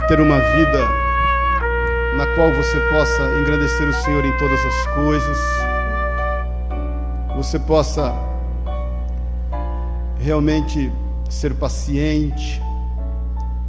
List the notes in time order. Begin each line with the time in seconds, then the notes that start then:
0.00 D#5
0.78 C#5
1.61 A#4
4.03 C5
4.85 D5
6.46 C5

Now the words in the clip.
ter uma vida na qual você possa engrandecer o Senhor em todas as coisas, você possa realmente ser paciente,